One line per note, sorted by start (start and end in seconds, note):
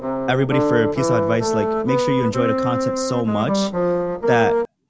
0.00 0.46 C3
0.48 0.94 D3
0.94 1.39 E3
1.39 1.85 A3
1.85 2.31 B3
2.32 3.24 C4
3.25 3.46 G#3
3.46 3.69 G3
3.72 4.18 F3
4.21 4.65 A#3